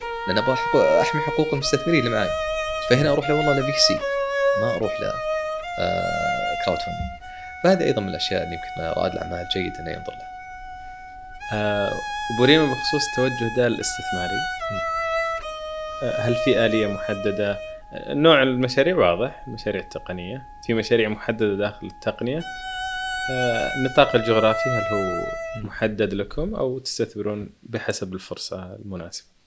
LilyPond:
\new Staff \with { instrumentName = "violin" } { \time 4/4 \tempo 4 = 75 ais'2 dis''2 | f''8 dis''8 cis''4 dis''4 f''4~ | f''4 fis''2.~ | fis''2~ fis''16 gis''4.~ gis''16~ |
gis''4~ gis''16 fis''4 e''4 dis''8.~ | dis''2~ dis''16 gis''4.~ gis''16~ | gis''1 | fis''2 e''2 | }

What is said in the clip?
لأن أبغى أحمي حقوق المستثمرين اللي معي فهنا أروح له والله ل VC ما أروح ل crowdfunding فهذه أيضا من الأشياء اللي يمكن رائد الأعمال جيد انه ينظر لها. أه بوريما بخصوص التوجه ده الاستثماري أه هل في آلية محددة؟ نوع المشاريع واضح المشاريع التقنية. في مشاريع محددة داخل التقنية آه، النطاق الجغرافي هل هو محدد لكم أو تستثمرون بحسب الفرصة المناسبة؟